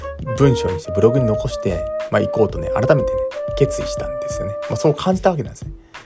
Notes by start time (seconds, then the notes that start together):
0.01 C#5
0.25 C5
0.42 A#4
0.84 D#5
1.49 D5
1.69 D#5
2.11 D5
2.54 C5
3.33 D5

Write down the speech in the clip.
文章にしてブログに残して、まあ、行こうとね改めてね決意したんですよね、まあ、そう感じたわけなんですね。